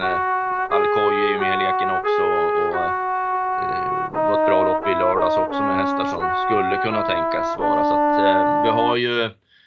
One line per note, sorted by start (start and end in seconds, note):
0.01 0.70 F#4
0.70 1.39 G#4
1.39 2.04 F#4
2.04 2.73 G#4
2.73 4.11 F#4
4.14 4.82 D#4
4.82 5.16 E4
5.17 5.49 D#4
5.49 6.18 C#4
6.21 6.90 F#4
6.90 7.59 E4
7.60 8.95 D4